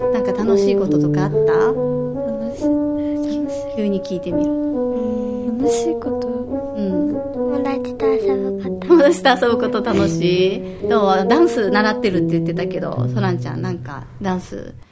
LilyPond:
\new Staff \with { instrumentName = "tuba" } { \time 4/4 \tempo 4 = 139 b4 g4 d4 a4 | b4 cis'4 d'2 | cis'2 d'4 b4~ | b4 ais4 b4 cis'4 |
d'8 cis'8 b4. a8 g4 | fis2 b4 e4 | fis4 gis4 ais4 b4 | e4 fis4 b,2 | }